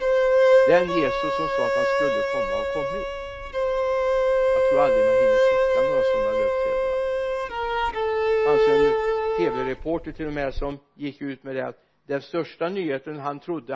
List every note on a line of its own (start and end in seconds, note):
0.00 0.87 C5
0.87 3.52 C#5
3.52 7.48 C5
7.48 7.93 A#4
7.93 9.70 A4